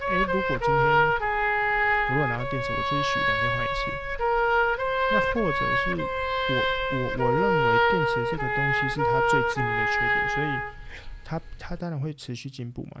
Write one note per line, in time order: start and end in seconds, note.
0.00 0.27 C#5
0.27 0.57 C5
0.60 1.20 A#4
1.20 2.38 G#4
2.38 4.18 C#5
4.19 4.78 A#4
4.78 5.35 C5
5.35 5.95 C#5
5.98 7.18 C5
7.18 8.37 A#4
8.37 8.97 G#4
8.97 9.55 A#4
9.55 10.75 G#4